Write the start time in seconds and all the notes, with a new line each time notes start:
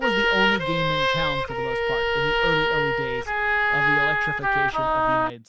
0.01 A#4
0.59 C5
1.48 A#4
3.26 G#4
4.42 G4
4.72 D#4